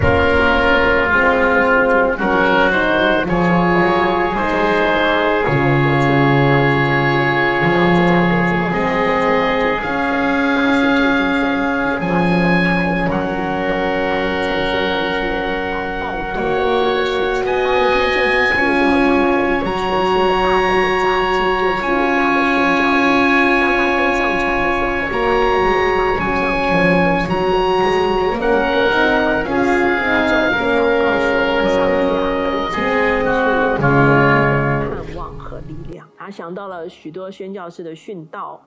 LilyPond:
<<
  \new Staff \with { instrumentName = "oboe" } { \time 4/4 \tempo 4 = 55 ais'4 f'4 ais'8 c''8 cis''4 | c''4 cis''2. | dis''4 f''2 gis''4 | fis''1 |
gis''2 ais''2 | gis''2. ais''4 | gis''4 ais''4 fis''4 f''4~ | f''4 dis''2 cis''4 | }
  \new Staff \with { instrumentName = "oboe" } { \time 4/4 f'2 fis'4 gis'4~ | gis'1~ | gis'1 | ais'2. cis''4 |
dis''4 cis''2.~ | cis''1~ | cis''2 ais'4 gis'4 | ais'2 gis'8 fis'8 f'4 | }
  \new Staff \with { instrumentName = "horn" } { \time 4/4 cis'4 c'4 cis'8 dis'8 f'4 | dis'4 f'2. | c'4 cis'2.~ | cis'2. fis'4~ |
fis'4 f'4 fis'2 | f'2. fis'4 | cis'4 fis'4 cis'8 dis'8 f'8 dis'8 | cis'2 c'4 gis4 | }
  \new Staff \with { instrumentName = "double bass" } { \time 4/4 ais4 gis4 fis4 f8 fis8 | gis4 cis2 f4 | gis4 cis'2 f4 | fis2. ais4 |
b4 cis'4 fis2 | cis'2. ais8 gis8 | fis8 f8 fis8 gis8 ais8 c'8 cis'8 c'8 | ais8 gis8 fis4 gis4 cis4 | }
>>